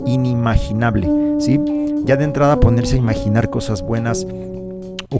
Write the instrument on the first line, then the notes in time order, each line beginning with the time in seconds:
tuba
0.00 C#4
1.02 D4
2.06 C#4
2.52 B3
3.06 C#4
4.07 F#3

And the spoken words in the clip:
inimaginable. ¿sí? Ya de entrada ponerse a imaginar cosas buenas o